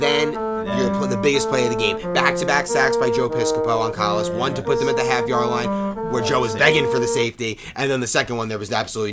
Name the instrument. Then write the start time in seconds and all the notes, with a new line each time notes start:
bassoon
0.00 A#3
0.33 A3
0.64 G3
1.32 A3
2.02 F3
2.67 A#3
3.27 D#3
3.96 F3
4.64 A#3
5.29 A3
5.62 G3
5.94 A3
6.61 A#3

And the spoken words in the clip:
then. And then- your, the biggest play of the game, back-to-back sacks by Joe Piscopo on Collis. One to put them at the half-yard line, where Joe was begging for the safety, and then the second one there was absolutely